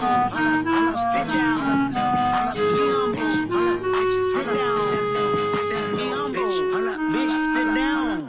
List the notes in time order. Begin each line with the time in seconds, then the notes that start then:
0.00 B3
0.33 D#4
0.63 E4
0.92 A#3
1.27 D#4
1.58 C#4
1.91 B3
2.54 G#4
3.15 D#4
3.47 F4
3.79 F#4
4.44 G#4
6.32 F#4
6.93 D#4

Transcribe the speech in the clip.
Hold up, hold up, sit down. Be humble. Holla, bitch, sit down. Be humble. Bitch, sit down.